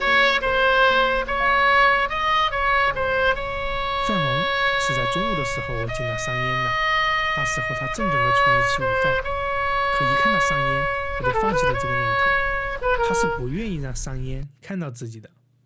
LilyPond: \new Staff \with { instrumentName = "oboe" } { \time 4/4 \tempo 4 = 143 cis''4 c''2 cis''4~ | cis''4 dis''4 cis''4 c''4 | cis''1~ | cis''2 dis''2~ |
dis''2. cis''4~ | cis''4 c''4 cis''2~ | cis''2~ cis''8. b'16 a'8 b'8 | cis''2~ cis''8 b'8 ais'4 | }